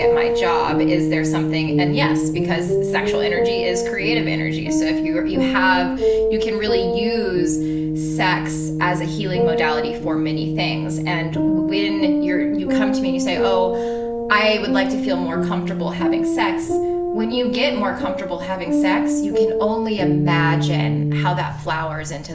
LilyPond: \new Staff \with { instrumentName = "tuba" } { \time 4/4 \tempo 4 = 90 ais4 dis4. d8 dis8 f8 | g8 gis8 ais4 dis4 dis'4 | c'4 a4 ais4 dis4~ | dis2 ais4 dis4~ |
dis4 dis'4 d'4 c'4 | ais2 c'4 f4 | e'4 f'4 b4 cis'4 | d'4 a4 d2 | }